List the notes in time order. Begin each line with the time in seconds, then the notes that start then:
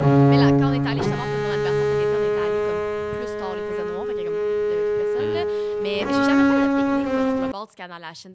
0.00 C#3
1.02 G#3
6.04 C#4
7.04 C4